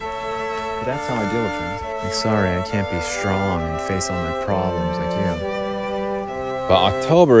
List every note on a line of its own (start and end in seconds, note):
0.00 0.88 A3
0.00 3.12 A4
0.00 0.91 C#5
0.00 0.89 E5
0.89 1.79 D4
0.89 1.80 D5
0.89 1.81 F5
1.81 2.70 A3
1.81 2.69 C#5
1.81 2.68 E5
2.68 3.60 B3
2.68 4.03 D5
2.68 3.57 F5
3.12 4.46 G4
3.59 4.49 C4
3.59 4.47 E5
4.03 5.37 C5
4.47 5.37 F3
4.47 5.37 A4
4.47 6.26 D5
5.37 6.26 G3
5.37 7.14 G4
5.37 6.26 B4
6.27 7.14 C3
6.27 7.14 C5
6.27 7.14 E5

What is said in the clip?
But that's how I deal with things. Like, sorry, I can't be strong and face all my problems like you. But October